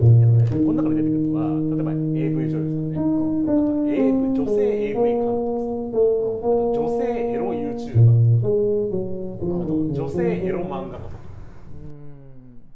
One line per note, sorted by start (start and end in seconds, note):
0.00 0.50 A#2
0.50 2.95 D#3
2.95 3.45 D#4
3.46 3.96 D4
3.96 4.45 C4
4.45 4.94 G#3
4.94 5.93 A#3
5.93 6.42 A3
6.42 7.90 A#3
7.93 8.42 A#2
8.42 8.90 G#3
8.90 9.39 F#3
9.41 9.64 F3
9.64 9.88 D#3
9.88 10.13 C#3
10.13 10.38 F3
10.40 10.89 F#3